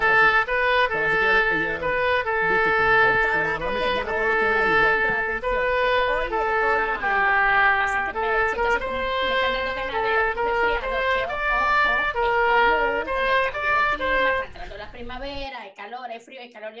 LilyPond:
\new Staff \with { instrumentName = "oboe" } { \time 4/4 \tempo 4 = 133 a'4 b'4 a'2 | b'4 a'2. | b'4 a'2. | b'2 a'4. g'8~ |
g'2 a'4 ais'8 c''8~ | c''2 a'4 ais'4 | c''4 d''2 ais'4~ | ais'4 c''4 d''4 c''4 | }